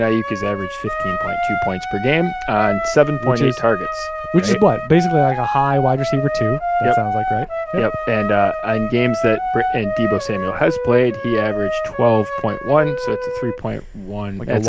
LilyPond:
\new Staff \with { instrumentName = "flute" } { \time 4/4 \tempo 4 = 141 cis''2 dis''4 f''4 | fis''2 e''4 dis''4~ | dis''2.~ dis''8 fis''8~ | fis''8 gis''4 fis''8 e''8 dis''4 f''8~ |
f''8 fis''4 e''8 dis''2~ | dis''4 e''4 fis''4 dis''4 | cis''4 b'4 cis''4 dis''4 | cis''2 b'2 | }